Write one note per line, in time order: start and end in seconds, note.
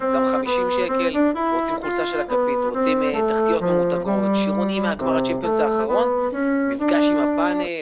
0.00 0.44 C4
0.44 0.87 B3
0.87 1.10 C4
1.13 1.34 D4
1.34 1.79 E4
1.82 2.27 F4
2.27 2.73 B3
2.73 3.13 C4
3.13 3.58 A3
3.60 4.04 F3
4.04 4.95 G3
4.97 5.42 C3
5.42 5.87 A3
5.87 6.31 B3
6.31 6.76 C#4
6.78 7.68 D4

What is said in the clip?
גם 50 שקל, רוצים חולצה של הכפית, רוצים uh, תחתיות ממותגות, שירונים מהגמר הצ'מפיונס האחרון, מפגש עם הפאנל,